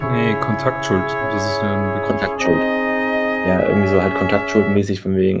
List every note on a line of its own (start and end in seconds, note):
0.00 1.20 C#3
0.00 2.40 E4
0.00 4.78 G#4
0.00 2.38 C#5
1.20 2.38 C#4
2.38 3.58 C4
2.38 3.61 D#4
2.38 3.56 D#5
3.56 4.78 C#4
3.56 4.76 E5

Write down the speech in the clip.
Ne, Kontaktschuld, das ist ja 'n Begriff. Kontaktschuld. Ja, irgendwie so halt kontaktschuldmäßig von wegen.